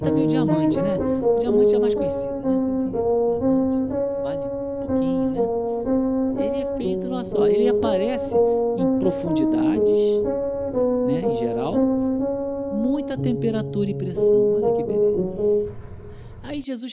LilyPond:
\new Staff \with { instrumentName = "tuba" } { \time 4/4 \tempo 4 = 123 dis4 dis'8 cis'8 c'8 ais8 gis4 | cis'4 c'4 ais4 c'4 | cis'2 c'4 ais4 | c'4 cis'4 fis4 gis4 |
cis'4 ais4 c'8 cis'8 dis'4 | gis4 cis'4 b4 ais4 | c'4 cis'2 cis4~ | cis4 gis4 ais8 gis8 fis8 gis8 | }